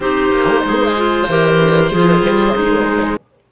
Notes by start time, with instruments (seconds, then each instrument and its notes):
0.00 cello C4, clarinet D#4 G4, oboe C5
0.30 cello A#3
0.63 cello G#3, clarinet G#4
0.96 clarinet F4
1.28 cello E3, clarinet G4 A#4
1.91 cello F3, clarinet F4 G#4
2.21 cello G3
2.52 cello G#3, clarinet D#4